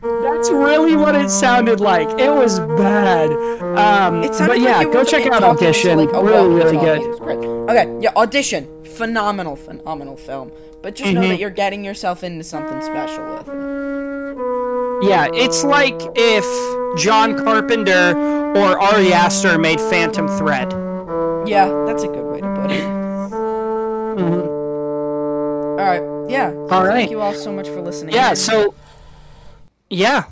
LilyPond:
\new Staff \with { instrumentName = "bassoon" } { \time 4/4 \tempo 4 = 67 ais4 g4 a4 ais4 | f8 a8 ais2. | ais,4 dis2.~ | dis2 dis'4 cis'4 |
b4 e4 b4 cis'4 | d'4 g4 a8 g8 fis8 e8 | d4 g4 a4 d4~ | d1 | }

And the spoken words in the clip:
That's really what it sounded like. It was bad. Um, it sounded but yeah, like you go were check talking out Audition. like, a really, really walkie-talkie. It was great. Okay, yeah, audition, phenomenal, phenomenal film. But just know Mhm. that you're getting yourself into something special with it. Yeah, it's like if John Carpenter or Ari Aster made Phantom Thread. Yeah, that's a good way to put it. Mhm. All right, yeah. All Thank right. you all so much for listening. Yeah, in. so yeah,